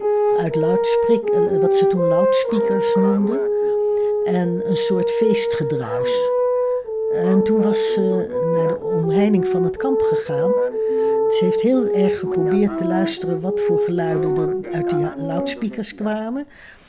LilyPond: \new Staff \with { instrumentName = "horn" } { \time 4/4 \tempo 4 = 123 gis'4 ais'4. gis'8 g'4 | c''4 ais'4. gis'4.~ | gis'4 ais'2. | b'2 a'2~ |
a'4 b'4 a'8 g'8 fis'4 | a'4 b'4 a'2 | gis'4 fis'4 e'4 fis'8 gis'8~ | gis'8 fis'4. f'4 cis'4 | }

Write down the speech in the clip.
Uit luidspreek, wat ze toen loudspeakers noemden. En een soort feestgedruis. En toen was ze naar de omheining van het kamp gegaan. Ze heeft heel erg geprobeerd te luisteren wat voor geluiden er uit die loudspeakers kwamen.